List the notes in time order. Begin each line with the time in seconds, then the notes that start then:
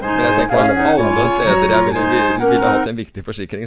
0.00 G#3 D#4 C5 G#5
0.48 C#4 G#4 F5
0.73 D#4 F#5
0.96 C#3 F4 C#5 G#5
1.44 F#3 F#4 A#5
1.69 F4
1.90 G#3 D#4 C5 G#5
2.38 A#3 C#4 A#4 F#5
2.60 C4 D#4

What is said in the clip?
Men jeg Alle- tenker at alle er steder jeg ville, ville hatt en viktig forsikring,